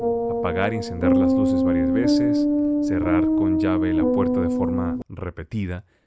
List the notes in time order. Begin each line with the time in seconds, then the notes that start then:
0.00 A#3
1.01 C4
2.01 D4
3.01 D#4
4.00 B3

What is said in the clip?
apagar y encender las luces varias veces, cerrar con llave la puerta de forma repetida,